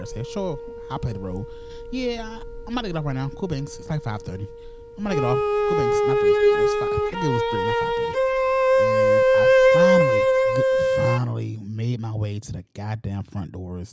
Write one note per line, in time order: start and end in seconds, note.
0.00 5.08 A#4
5.08 7.12 G#4
7.12 8.14 A#4
8.14 11.18 C5